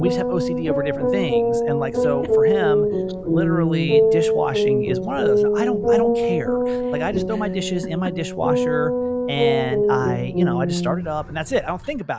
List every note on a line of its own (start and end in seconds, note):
0.00 0.65 B3
0.67 0.99 C#4
1.00 1.28 B3
1.28 1.93 A#3
1.94 2.26 B3
2.28 2.59 A3
2.59 2.91 G#3
2.91 3.23 F#3
3.26 3.88 E3
3.88 4.52 A3
4.52 4.84 G#3
4.86 5.16 F#3
5.16 5.81 G#3
5.83 6.45 A#3
6.45 7.09 B3
7.13 8.42 F#3
8.42 9.37 B3
9.37 9.69 A#3
9.69 10.01 G#3
10.03 10.33 F#3
10.33 10.98 F3